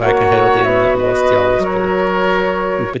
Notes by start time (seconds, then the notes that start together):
0.00 A#3 F#4 C#5 F#5
0.63 B3 E5
0.97 B4 D#5
1.58 F#3 A#4 C#5